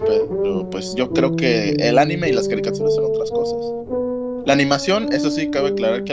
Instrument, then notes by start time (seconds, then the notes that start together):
tuba
0.00 A3
0.29 G3
0.53 F#3
1.10 E3
1.64 D3
2.24 G3
2.79 A3
3.30 A#3
3.89 B3
4.45 C#4
5.01 D4
5.56 G3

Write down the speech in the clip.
pero pues yo creo que el anime y las caricaturas son otras cosas. La animación, eso sí, cabe aclarar que